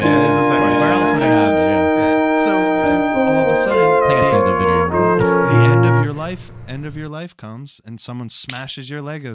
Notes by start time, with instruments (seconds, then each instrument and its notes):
0.00 tuba D4, trombone F4, horn A#4, trumpet G#5
1.17 tuba D#4, trombone D#4, trumpet G5
2.82 tuba D4
3.13 tuba C4, horn C5
3.43 tuba A#3
3.69 tuba A3, trombone F4, trumpet F5
4.01 trumpet D#5
4.30 tuba A#3, trumpet C#5
4.60 horn A#4
4.88 tuba F3, trombone D#4, horn A4, trumpet C5
5.18 trombone C#4, trumpet A#4
5.49 tuba A#2, horn F4